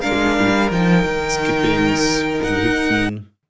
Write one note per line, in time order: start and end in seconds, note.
0.00 0.37 G#3
0.00 0.70 D4
0.00 3.07 A#4
0.00 0.69 F5
0.37 0.70 G3
0.70 1.03 F3
0.70 3.09 D#4
0.70 2.42 G5
1.03 2.39 D#3
2.42 3.09 D#4
2.42 3.09 F#5